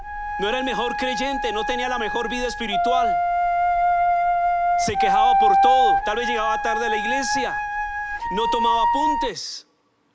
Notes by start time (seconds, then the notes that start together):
0.00 G#5
2.71 F5
4.92 G5
6.00 G#5
8.19 A#5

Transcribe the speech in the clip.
no era el mejor creyente, no tenía la mejor vida espiritual, se quejaba por todo, tal vez llegaba tarde a la iglesia, no tomaba apuntes.